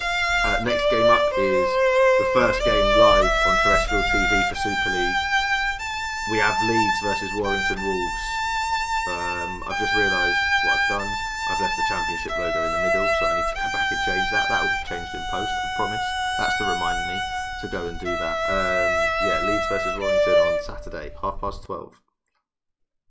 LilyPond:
\new Staff \with { instrumentName = "violin" } { \time 4/4 \tempo 4 = 93 f''4 d''4 c''2 | d''4 e''4 f''4 g''4~ | g''4 a''2~ a''8 g''8 | a''2. g''4~ |
g''4 a''2 e''4~ | e''4 g''2 fis''4~ | fis''1 | e''2. d''4 | }